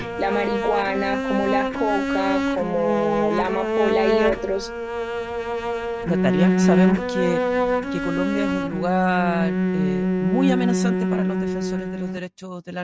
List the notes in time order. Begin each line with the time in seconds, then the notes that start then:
0.00 A#3
0.86 C4
1.74 C#4
2.58 G#3
3.46 A3
4.33 A#3
6.08 F#3
6.96 B3
7.83 C#4
8.70 F#3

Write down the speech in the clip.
la marihuana, como la coca, como la amapola y otros. Natalia, sabemos que, Colombia es un lugar eh, muy amenazante para los defensores de los derechos de la